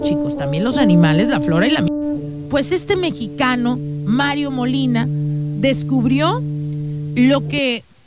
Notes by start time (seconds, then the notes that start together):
0.00 D4
0.35 C#4
0.71 D4
2.15 D3